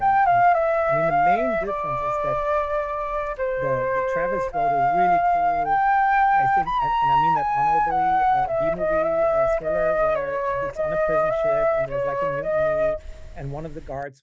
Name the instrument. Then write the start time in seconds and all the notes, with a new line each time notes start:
flute
0.00 G5
0.25 F5
0.54 E5
1.10 F5
1.36 E5
1.66 D5
3.37 C5
4.52 F5
5.64 G5
6.65 B5
6.79 A#5
7.35 G#5
7.90 F#5
8.47 E5
8.77 D#5
9.03 E5
9.62 D#5
10.14 C#5
10.75 D#5
11.30 E5
11.89 C#5
12.42 D#5